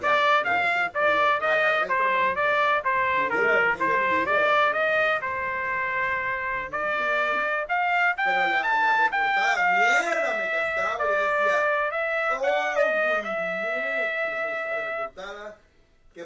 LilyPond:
\new Staff \with { instrumentName = "trumpet" } { \time 4/4 \tempo 4 = 127 d''4 f''4 d''4 dis''4 | c''4 d''4 c''4 ais'4 | c''4 d''4 dis''4 c''4~ | c''2~ c''16 d''4.~ d''16~ |
d''16 f''4 g''4 a''4 g''8.~ | g''16 f''4 e''2 d''8.~ | d''4~ d''16 e''4 fis''8. dis''4 | e''1 | }